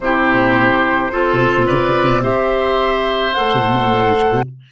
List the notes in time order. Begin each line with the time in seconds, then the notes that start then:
0.00 C3 E4 G4 C5
1.11 C4 F4 A4
1.66 B4 D5
2.21 G4 C5 E5
3.33 A3 A4 F#5